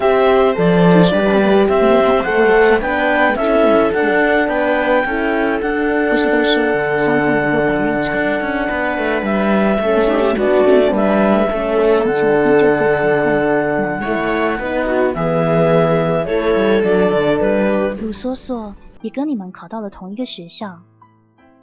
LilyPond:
<<
  \new Staff \with { instrumentName = "clarinet" } { \time 4/4 \tempo 4 = 107 e''4 d''2 e''4 | fis''4 g''4 e''4 fis''4 | g''2 fis''2~ | fis''1~ |
fis''8 e''2 d''4 e''8~ | e''4. fis''2~ fis''8~ | fis''2. e''4~ | e''4 cis''4 d''4 b'4 | }
  \new Staff \with { instrumentName = "viola" } { \time 4/4 c''2 b'4 c''4~ | c''4 b'4 a'2 | b'4 a'2.~ | a'2.~ a'8 b'8~ |
b'4. a'8 g'8 fis'4 b'8~ | b'8 a'2.~ a'8~ | a'4 cis''4 b'8 fis'8 gis'4~ | gis'4 a'2~ a'8 g'8 | }
  \new Staff \with { instrumentName = "horn" } { \time 4/4 g'4 a'4 g'2 | a'4 d'4 e'4 d'4~ | d'4 e'4 d'2~ | d'1~ |
d'4. cis'4 d'4.~ | d'8 cis'4 d'2~ d'8~ | d'4 e'4 dis'4 b4~ | b4 e'4 d'2 | }
  \new Staff \with { instrumentName = "cello" } { \time 4/4 c'4 f4 g4 c'4 | a4 b4 cis'4 d'4 | b4 cis'4 d'2 | d2~ d8 d'8 cis'8 b8 |
a8 g4 a4 b8 a8 g8~ | g8 a4 d2~ d8~ | d4 a4 b4 e4~ | e4 a8 g8 fis8 d8 g4 | }
>>